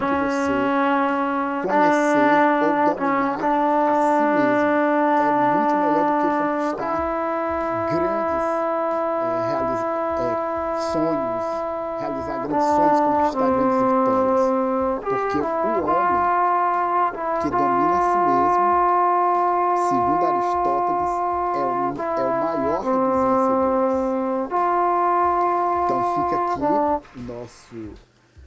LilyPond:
\new Staff \with { instrumentName = "trombone" } { \time 4/4 \tempo 4 = 71 cis'2 d'4. cis'8 | d'1 | e'1~ | e'2~ e'8. d'4 c'16~ |
c'4.~ c'16 g'8 e'8 f'4~ f'16~ | f'16 e'8 f'2.~ f'16~ | f'2 e'4 c'4~ | c'4 f'2~ f'8 d'8 | }